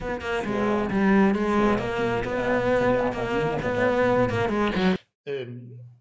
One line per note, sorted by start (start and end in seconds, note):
0.01 0.21 B3
0.21 0.43 A#3
0.44 0.89 G#3
0.90 1.35 G3
1.35 1.78 G#3
1.78 2.23 A#3
2.24 3.12 B3
3.12 3.57 A#3
3.62 4.29 B3
4.29 4.49 A#3
4.49 4.71 G#3
4.75 4.96 F#3